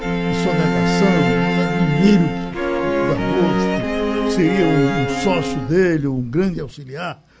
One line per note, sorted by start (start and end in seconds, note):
0.00 2.52 F3
0.00 2.54 C4
0.00 2.53 A4
0.00 2.53 F5
2.52 2.84 A#3
2.52 3.81 C#4
2.52 3.15 F4
2.52 3.17 C#5
2.84 3.15 G#3
3.15 3.80 F#3
3.15 3.78 A#4
3.15 4.42 D#5
3.81 4.44 G#3
3.81 4.42 C4
3.81 5.70 G#4
4.42 5.71 C#3
4.42 5.06 C#4
4.42 5.69 F5
5.06 5.69 C4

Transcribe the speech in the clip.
de sonegação, é dinheiro que, que dá gosto, seria um, um, sócio dele, um grande auxiliar,